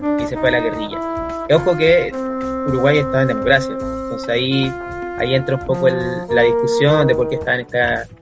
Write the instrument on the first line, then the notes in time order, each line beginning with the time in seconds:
bassoon
0.00 D4
0.34 D#4
0.90 E4
1.49 F4
2.10 C4
4.50 F4
5.68 F3
6.27 A#3
6.85 D#3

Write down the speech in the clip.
y se fue a la guerrilla. Y ojo que Uruguay estaba en democracia, entonces ahí ahí entra un poco el- la discusión de por qué estaba en esta,